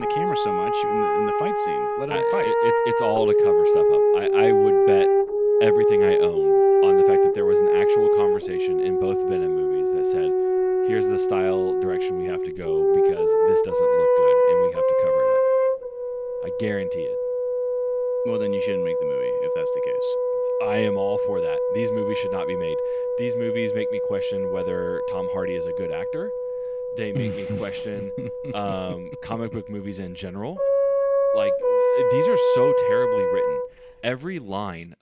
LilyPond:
\new Staff \with { instrumentName = "horn" } { \time 4/4 \tempo 4 = 57 gis'2 ais'4 gis'4 | g'4 gis'4 g'4 gis'4 | fis'1 | g'8 a'8 b'4 c''4 b'4~ |
b'1~ | b'1~ | b'1~ | b'4 cis''4 b'2 | }